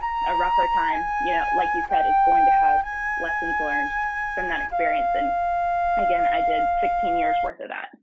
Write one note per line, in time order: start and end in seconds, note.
0.00 0.92 A#5
0.92 1.86 G#5
1.89 2.82 G5
2.82 4.70 G#5
4.70 7.50 F5